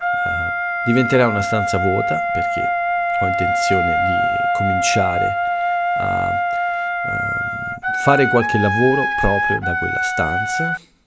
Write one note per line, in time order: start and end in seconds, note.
0.00 7.80 F5
7.82 8.39 F#5
8.39 9.59 G#5
9.61 10.77 F#5